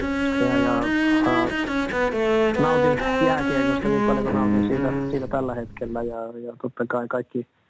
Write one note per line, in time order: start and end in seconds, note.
0.00 0.82 C#4
0.82 1.24 D#4
1.24 1.46 E4
1.50 1.67 D#4
1.67 1.88 C#4
1.91 2.12 B3
2.12 2.54 A3
2.54 2.97 B3
2.99 3.38 C4
3.38 3.81 C#4
3.83 4.25 G#3
4.31 4.72 G#2
4.72 5.15 C#3